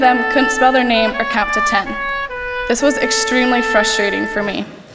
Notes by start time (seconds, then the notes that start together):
0.00 A4
0.93 B4
1.12 C#5
1.37 D5
1.85 C#5
2.29 B4
2.78 A4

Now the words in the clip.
them couldn't spell their name or count to 10. This was extremely frustrating for me